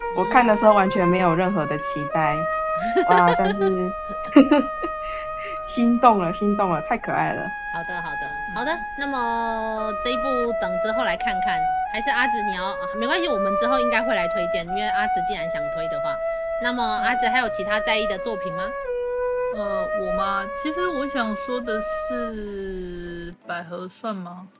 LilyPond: \new Staff \with { instrumentName = "flute" } { \time 4/4 \tempo 4 = 86 ais'4 c''4 cis''4 dis''4 | f''4 dis''2.~ | dis''2 gis''2~ | gis''2 dis''4 e''4 |
fis''4 gis''4 cis''4 d''4 | e''4 fis''4 e''2 | fis''4 dis''4 cis''4 b'4 | dis''4 cis''2 dis''4 | }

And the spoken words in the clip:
我看的时候完全没有任何的期待，嗯、哇！但是心动了，心动了，太可爱了。好的，好的，好的。那么这一部等之后来看看。还是阿紫，你要啊？没关系，我们之后应该会来推荐，因为阿紫既然想推的话，那么阿紫还有其他在意的作品吗？呃，我吗？其实我想说的是，百合算吗？